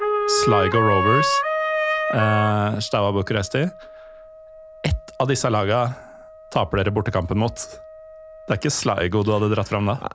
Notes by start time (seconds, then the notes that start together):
0.00 G#4
0.72 C#5
1.42 D#5
2.17 C#5
2.52 D#5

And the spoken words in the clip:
Sligo Rovers, uh, Staua Bucuresti Ett av disse laga taper dere bortekampen mot. Det er ikke Sligo du hadde dratt fram da.